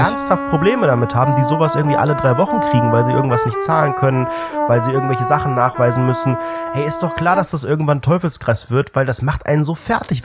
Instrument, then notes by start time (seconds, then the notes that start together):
trombone
0.00 C#4
1.21 D4
1.62 E4
1.84 D4
2.07 E4
2.45 D4
3.29 A4
3.52 G4
3.70 F#4
4.11 E4
4.51 D4
4.73 E4
4.93 F#4
5.74 E4
7.33 D4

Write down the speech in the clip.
ernsthaft Probleme damit haben, die sowas irgendwie alle drei Wochen kriegen, weil sie irgendwas nicht zahlen können, weil sie irgendwelche Sachen nachweisen müssen hey, ist doch klar, dass das irgendwann Teufelskreis wird, weil das macht einen so fertig,